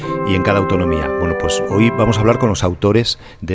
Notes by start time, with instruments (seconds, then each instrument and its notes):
0.00 tuba E3, trombone C4, horn G4, trumpet C5
0.84 tuba G3, trumpet D5
1.28 trombone B3
1.68 tuba C3, trombone E4, trumpet C5